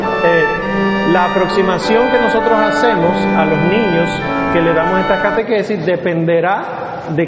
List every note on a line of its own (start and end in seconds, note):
0.00 0.60 F#3
0.00 0.61 A4
0.00 1.80 D5
0.00 0.60 A5
0.60 1.49 G3
0.60 1.81 G4
0.60 1.81 A#5
1.49 1.79 A3
1.80 2.11 B3
1.80 4.20 D4
1.80 2.37 B4
1.80 2.40 G5
2.11 2.41 C4
2.37 3.01 D4
2.37 2.97 A4
2.37 3.00 F#5
3.00 4.22 G3
3.00 4.20 B4
3.00 4.80 G5
4.20 4.82 C#4
4.20 4.80 E4
4.20 5.40 A4
4.80 5.40 D4
4.80 5.40 F#5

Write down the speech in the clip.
eh, la aproximación que nosotros hacemos a los niños que le damos esta catequesis dependerá de